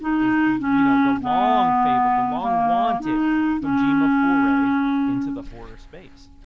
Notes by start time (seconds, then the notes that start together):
0.00 D#4
0.59 C#4
1.20 B3
2.40 A#3
3.00 D#4
3.60 C#4